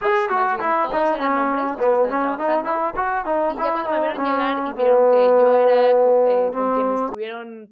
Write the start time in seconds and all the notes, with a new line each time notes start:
0.01 G#4
0.29 F#4
0.59 E4
0.92 D#4
1.18 C#4
1.79 B3
2.08 C#4
2.38 D#4
2.64 E4
2.96 F#4
3.25 D#4
3.57 E4
3.85 D#4
4.16 C#4
4.75 B3
6.52 C4